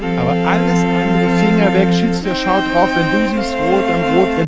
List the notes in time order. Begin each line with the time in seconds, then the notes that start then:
0.00 F3 C4 A4 F5
2.22 C4 D#4 C5 G5
3.32 A3 C4 F5